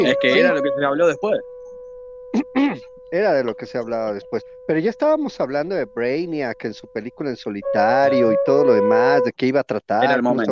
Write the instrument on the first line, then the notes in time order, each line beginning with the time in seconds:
horn
0.00 C#5
0.83 B4
7.61 C#5
8.45 B4